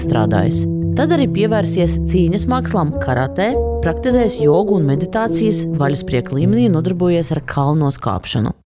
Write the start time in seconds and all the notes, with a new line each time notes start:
0.00 E3
2.90 C#4
3.50 A#3
4.07 B3
4.37 A3
4.64 G3
4.95 F#3
5.25 E3
5.80 F#3
6.40 B2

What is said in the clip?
strādājis. Tad arī pievērsies cīņas mākslām, karatē, praktizējis jogu un meditācijas, vaļasprieka līmenī nodarbojies ar kalnos kāpšanu.